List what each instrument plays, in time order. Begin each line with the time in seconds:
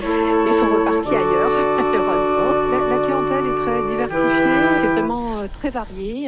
0.00 bassoon A3, clarinet E4, oboe A4, flute C#5
1.04 bassoon D3, clarinet F#4, flute D5
4.08 bassoon E3, clarinet E4, oboe G4, flute B4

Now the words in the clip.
et sont repartis ailleurs, malheureusement. La, la clientèle est très diversifiée. C'est vraiment euh, très varié.